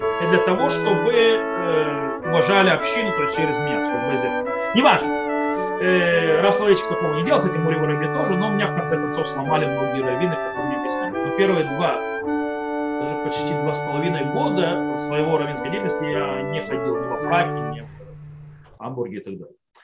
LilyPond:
<<
  \new Staff \with { instrumentName = "trumpet" } { \time 4/4 \tempo 4 = 108 cis''4 b'4 a'2 | d''4 e''4 fis''4 g''4 | e''4 fis''8 e''8 d''2 | cis''4 d''2.~ |
d''4 g''4 a''2 | g''2 fis''2~ | fis''1~ | fis''4 e''4. d''4. | }
  \new Staff \with { instrumentName = "horn" } { \time 4/4 a'4 gis'4 e'2 | b'4 a'2 b'4~ | b'8 a'2~ a'8 b'4 | a'1~ |
a'4 d''4 e''4 d''8 c''8 | b'4 a'2.~ | a'1 | b'2 a'2 | }
  \new Staff \with { instrumentName = "trombone" } { \time 4/4 e'4. d'8 cis'2 | fis'4 e'4 d'2 | e'4 d'4. cis'8 b4 | e'4 fis'2.~ |
fis'4 g'2 fis'4 | g'4 e'4 d'2~ | d'1~ | d'2 cis'4 fis'4 | }
  \new Staff \with { instrumentName = "tuba" } { \time 4/4 a4 e4 a2 | b4 cis'4 d'4 b4 | cis'4 d'4 fis4 gis4 | a4 d2. |
d'8 cis'8 b4 cis'4 d'4 | e'4 cis'4 d'2 | d2 d'4. cis'8 | b8 a8 g4 a4 d4 | }
>>